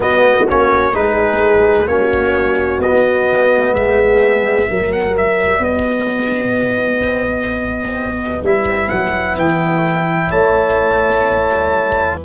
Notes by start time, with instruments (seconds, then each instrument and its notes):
0.00 tuba B3, trombone B3, horn F#4, trumpet D#5
0.47 tuba A#3, trombone C#4, trumpet C#5
0.93 tuba G#3, trombone D#4, horn G#4, trumpet B4
1.86 tuba A#3, trombone C#4, horn F#4, trumpet C#5
2.79 tuba B3, trombone B3, trumpet D#5
3.73 tuba G#3, trumpet E5
3.79 horn G#4
4.69 tuba F#3, trombone F#4, horn A#4
4.91 trumpet F#5
5.17 trumpet E5
5.59 tuba B3, horn B4, trumpet D#5
8.42 tuba G3, trombone E4, trumpet E5
8.89 tuba F#3, trumpet F#5
9.37 tuba E3, trumpet G5
10.29 tuba A3, horn C#5, trumpet A5